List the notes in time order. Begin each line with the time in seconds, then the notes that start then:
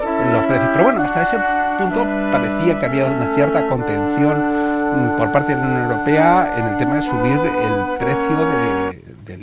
0.00 C#4 E4 A4 E5
0.48 G4
0.93 D4 F#4 F#5
1.89 G3 B4 E5
2.82 A3 C#4 A4
3.75 D3 D4 F#5
6.10 D4
7.05 B3 B4
7.98 A#3 C#4 C#5